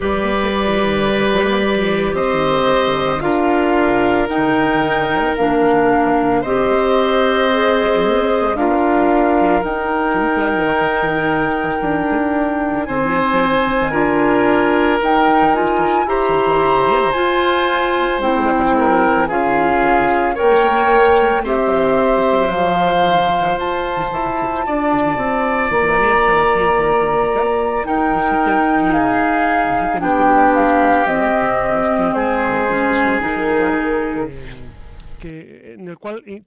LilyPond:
<<
  \new Staff \with { instrumentName = "flute" } { \time 4/4 \tempo 4 = 56 d''2 dis''4 f''4 | g''4 f''4 dis''2 | f''4 g''2. | gis''2 g''8 gis''8 ais''4 |
gis''4 g''4 f''4 g''4 | e''4 f''4 a''2 | ais''2 g''4 f''4 | g''8 f''8 dis''4 c''4 ais'4 | }
  \new Staff \with { instrumentName = "oboe" } { \time 4/4 b'2 c''4 ais'4~ | ais'2 c''2 | ais'1 | c''4 ais'2 c''4~ |
c''4. ais'8 gis'4 cis''4 | c''2. d''4~ | d''2 ais'4 gis'4 | g'2 gis'2 | }
  \new Staff \with { instrumentName = "clarinet" } { \time 4/4 g'2. f'4 | dis'4 d'4 g'4 gis'4 | f'4 dis'2.~ | dis'4 f'4 dis'8 f'8 g'4 |
f'4 e'4 f'4 ais'4 | g'4 f'2.~ | f'2 dis'2 | d'4 c'4. cis'8 dis'4 | }
  \new Staff \with { instrumentName = "bassoon" } { \time 4/4 g2 c'4 d'4 | dis'4 ais4 c'2 | d'4 dis'2 d'4 | c'4 d'4 dis'4 e'4 |
f'4 c'4 cis'4 ais4 | c'4 f4 f'8 e'8 d'8 c'8 | ais2 dis'2 | b4 c'4 gis4 dis4 | }
>>